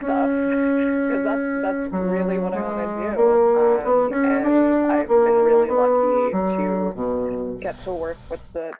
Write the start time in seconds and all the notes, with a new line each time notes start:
0.00 C#4
1.91 F#3
2.53 G#3
3.16 A#3
3.84 B3
4.09 C#4
4.42 D4
5.08 A#3
5.67 B3
6.32 F#3
6.94 B2